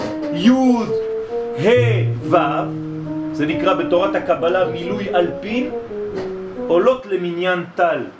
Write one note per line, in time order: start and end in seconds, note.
0.00 0.21 D#4
0.21 0.42 D4
0.42 0.64 C4
0.65 0.85 A#3
0.85 1.28 A3
1.28 1.72 A#3
1.75 2.19 A#2
2.21 3.05 D#3
3.05 3.49 D#4
3.51 3.95 D4
3.96 4.18 D#4
4.18 4.38 C#4
4.38 4.60 B3
4.61 4.82 A#3
4.82 5.04 B3
5.04 5.25 G#3
5.25 5.47 C#4
5.49 5.70 B3
5.70 5.88 A#3
5.88 6.10 G#3
6.13 6.55 F#3
6.55 6.99 B3